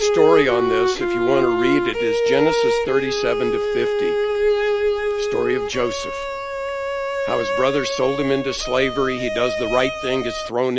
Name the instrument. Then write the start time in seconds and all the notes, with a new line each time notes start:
violin
0.00 G#4
0.47 F#4
0.99 F4
1.93 A#4
2.86 G#4
5.72 C#5
8.60 D#5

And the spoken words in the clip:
story on this, if you want to read it, is Genesis 37 to 50. Story of Joseph how his brothers sold him into slavery. He does the right thing, gets thrown